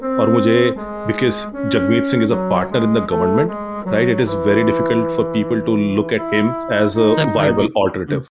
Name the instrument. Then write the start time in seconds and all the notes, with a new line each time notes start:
bassoon
0.00 C4
0.75 G#3
1.52 C#4
2.30 F#3
2.70 G#3
3.09 A3
3.47 G#3
3.84 F#3
4.24 E3
6.15 E4
6.93 D#4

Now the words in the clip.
और मुझे because Jagmeet Singh is a partner in the government right it is very difficult for people to look at him as a Separately. viable alternative.